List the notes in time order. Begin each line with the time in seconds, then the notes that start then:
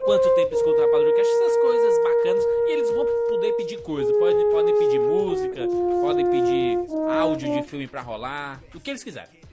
0.00 C5
0.51 A#4
3.95 G#4
5.28 F#4
5.58 F4
6.88 D#4
7.42 D4